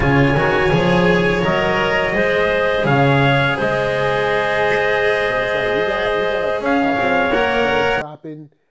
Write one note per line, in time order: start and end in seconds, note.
0.00 0.35 C#3
0.00 0.35 F4
0.00 2.14 C#5
0.00 1.42 G#5
0.35 0.71 D#3
0.35 0.70 F#4
0.70 1.43 F3
0.70 1.42 G#4
1.42 2.15 F#3
1.42 2.13 A#4
1.42 2.85 D#5
2.13 2.84 G#3
2.13 7.31 G#4
2.13 2.85 C5
2.84 3.56 C#3
2.84 3.56 C#5
2.84 3.57 F5
3.56 6.60 G#3
3.56 6.60 C5
3.56 6.64 D#5
6.60 6.96 C#4
6.60 8.02 C#5
6.60 7.32 F5
6.98 7.31 C4
7.31 8.02 A#3
7.31 8.02 A#4
7.31 8.02 F#5